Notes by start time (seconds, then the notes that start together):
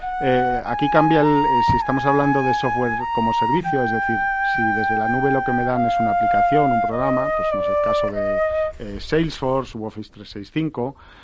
0.00 F#5
0.64 G#5
1.22 A#5
1.82 G#5
2.99 A#5
3.63 G5
5.73 F5
6.91 D#5
7.51 D5
8.12 D#5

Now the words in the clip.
eh, aquí cambia el, eh, si estamos hablando de software como servicio, es decir, si desde la nube lo que me dan es una aplicación, un programa, pues no sé, caso de eh, Salesforce u Office 365,